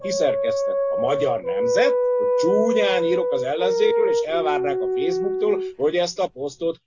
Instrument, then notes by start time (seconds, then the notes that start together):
horn
0.00 C#5
1.43 B4
3.57 A#4
4.29 F#4